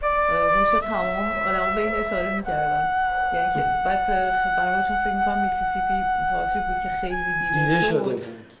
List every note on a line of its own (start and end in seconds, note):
0.01 0.81 D5
0.81 2.43 E5
2.44 7.10 F#5
7.10 7.91 G#5